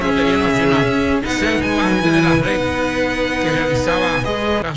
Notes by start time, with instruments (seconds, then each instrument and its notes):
0.00 cello C#4, viola C#4, violin G#4 E5
0.41 cello C#3
0.82 cello C#4
1.22 cello B3, viola D#4, violin B4 F#5
1.41 cello A3
1.61 cello G#3, violin G#5
1.82 cello F#3
2.02 cello E3, viola E4
2.43 cello B3, viola D#4, violin F#5
3.86 violin G#5
4.24 cello G#3, viola G#4, violin D#5